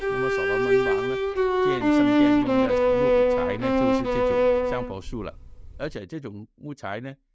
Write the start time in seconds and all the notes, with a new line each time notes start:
0.00 G4
1.35 F#4
1.80 D4
2.46 C4
2.68 B3
3.61 C4
4.04 B3